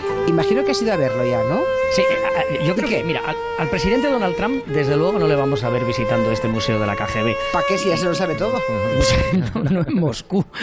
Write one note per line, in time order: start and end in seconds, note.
0.00 0.90 G4
0.90 2.77 C5
2.77 4.64 A#4
4.67 5.61 G#4
5.62 6.53 C5
6.53 8.40 C#5
8.40 9.34 C5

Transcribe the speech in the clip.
Imagino que has ido a verlo ya, ¿no? Sí, eh, eh, yo creo que, mira, al, al presidente Donald Trump, desde luego, no le vamos a ver visitando este museo de la KGB. ¿Para qué si ya se lo sabe todo? no, no en Moscú,